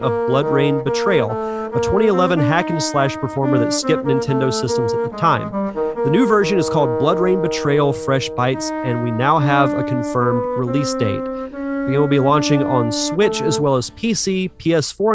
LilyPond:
\new Staff \with { instrumentName = "bassoon" } { \time 4/4 \tempo 4 = 141 ais4 dis4 ais4 a4 | ais4 c'8 d'8 dis'2 | d'4 c'8 ais8 a4 ais4 | gis4 g8 dis8 ais4 dis4~ |
dis1 | dis'2 d'2 | b4 c'2 cis'4~ | cis'4 d'2 a4 | }